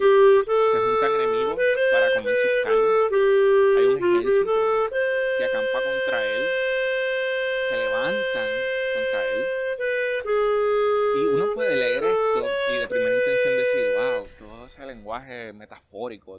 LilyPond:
\new Staff \with { instrumentName = "clarinet" } { \time 4/4 \tempo 4 = 135 g'4 a'2~ a'8 b'8 | c''4 b'4 a'4 g'4~ | g'4 f'8 g'8 a'4 c''4~ | c''1~ |
c''1~ | c''2 b'4 gis'4~ | gis'2 b'4 a'4 | cis''4 b'2. | }